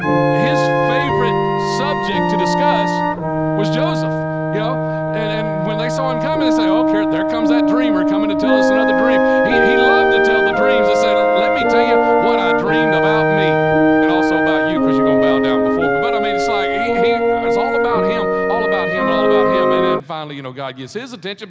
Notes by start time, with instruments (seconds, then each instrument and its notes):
0.00 tuba D3, trombone F4, horn C5, trumpet G#5
1.05 tuba G3, horn A#4, trumpet A#5
2.11 tuba F3, trombone D4
3.16 tuba D#3, trombone D#4, trumpet G5
6.36 tuba D#4
7.39 tuba D4
8.40 tuba C4, trumpet G#5
8.47 horn C5
9.49 tuba A#3, horn G4, trumpet G5
10.53 tuba G#3, horn C5, trumpet F5
11.60 tuba A#3, trombone D4, horn A#4
12.65 tuba D#3, trombone D#4, trumpet G5
13.71 tuba D#4
14.74 tuba C4, horn G#4, trumpet D#5
15.80 trombone C#4, tuba C#4, trumpet F5
16.84 tuba A#3, horn A#4
17.90 tuba F#3, trumpet D#5
18.95 tuba G#3, trombone C4, horn G#4
19.49 horn F#4